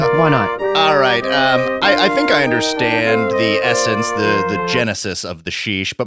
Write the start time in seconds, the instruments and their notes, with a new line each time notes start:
0.00 tuba A#3, trombone F4, horn A#4, trumpet D5
0.58 tuba G3, trombone G4, horn D5, trumpet A#5
1.20 tuba C4, horn C5, trumpet D#5
1.81 tuba D4, trombone F4, horn A#4, trumpet F5
2.41 tuba D#4, trombone D#4, trumpet G5
2.75 trombone D4
3.03 tuba A3, trombone C4, horn C5, trumpet F5
3.32 trumpet D#5
3.61 tuba A#3, trombone F4, trumpet D5
3.95 horn A#4
4.22 tuba F3, trumpet C5
4.55 horn A4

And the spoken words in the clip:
Uh, Why not? All right. Um, I, I think I understand the essence, the the genesis of the sheesh, but